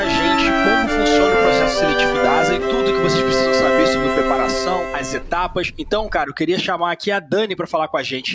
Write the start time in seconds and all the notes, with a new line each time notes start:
0.00 C#4 E4 E5 A5
0.45 G5
0.86 D4 A4 D5 F5
1.32 C4
1.72 B3 G4 G5
2.14 F5
2.59 C4 C5 E5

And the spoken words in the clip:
a gente como funciona o processo seletivo da ASA e tudo que vocês precisam saber sobre preparação, as etapas. Então, cara, eu queria chamar aqui a Dani para falar com a gente.